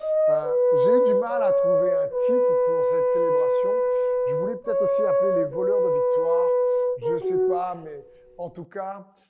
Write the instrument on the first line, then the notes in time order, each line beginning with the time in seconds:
horn
0.00 D#5
0.43 B4
1.26 C#5
2.11 B4
4.64 C#5
5.51 B4
7.01 A#4
7.20 F#4